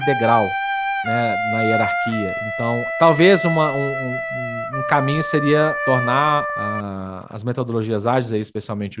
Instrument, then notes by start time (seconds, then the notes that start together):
trumpet
0.00 G5
1.05 F5
2.11 E5
4.71 D5